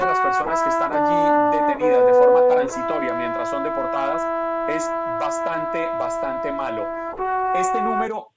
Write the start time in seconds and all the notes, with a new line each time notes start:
0.00 F#4
0.47 E4
0.91 D4
1.79 B3
2.69 E4
7.18 F#4